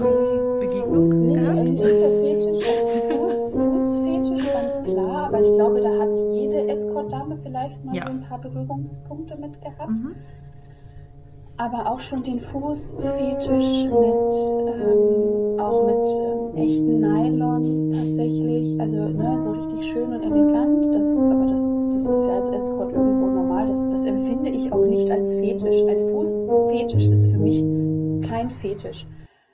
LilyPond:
\new Staff \with { instrumentName = "tuba" } { \time 4/4 \tempo 4 = 68 b4 e4 gis4 ais4 | c'4 cis'8 fis8 gis2 | cis1~ | cis2~ cis8. cis'8 c'8 ais16~ |
ais8. gis4 ais4 dis4~ dis16~ | dis4.~ dis16 dis'4~ dis'16 d'4 | c'4 b4 c'2 | g4 gis4 ais8 gis,8 dis4 | }